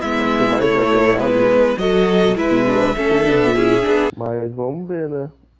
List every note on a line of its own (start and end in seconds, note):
0.00 0.62 G#3
0.00 0.58 B3
0.00 1.76 E4
0.00 0.60 E5
0.58 1.17 A3
0.58 1.18 C#5
1.17 1.75 G#3
1.17 1.77 B3
1.17 1.78 B4
1.77 2.36 F#3
1.77 2.35 F#4
1.77 2.37 A4
1.77 2.37 D#5
2.35 2.95 G#3
2.35 2.65 E4
2.35 2.95 B4
2.35 4.10 E5
2.66 2.95 D4
2.96 3.26 A3
2.96 3.23 C#4
2.96 3.55 A4
3.23 3.55 B3
3.23 3.53 D4
3.55 3.85 C#4
3.55 3.82 E4
3.55 4.10 G#4
3.82 4.10 B3
3.82 4.10 D4